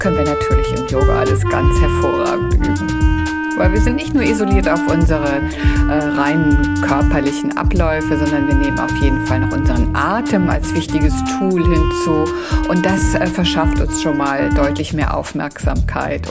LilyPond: \new Staff \with { instrumentName = "clarinet" } { \time 4/4 \tempo 4 = 130 a'2 g'4 f'4~ | f'4. d'8 dis'2~ | dis'4 d'8 c'8 d'4 dis'4 | d'1~ |
d'4 dis'2.~ | dis'2 d'4 dis'8 d'8 | c'4 f'2 dis'4~ | dis'4 d'4 dis'4 d'4 | }